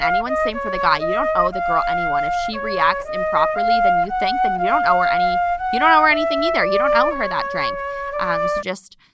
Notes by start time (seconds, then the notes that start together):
0.00 F5
0.27 D#5
0.52 C#5
0.99 D#5
1.51 F5
2.52 C#5
3.04 D#5
3.55 F5
4.07 F#5
4.58 F5
5.57 F#5
6.09 E5
6.60 D5
7.10 C#5
8.11 D5